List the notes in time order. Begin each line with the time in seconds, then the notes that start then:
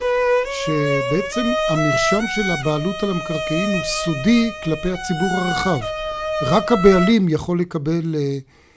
0.00 B4
0.44 C#5
1.31 D#5
1.75 E5
2.19 F#5
2.62 D#5
4.94 F#5
5.81 D#5
6.68 E5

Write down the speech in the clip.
שבעצם המרשם של הבעלות על המקרקעין הוא סודי כלפי הציבור הרחב. רק הבעלים יכול לקבל אה,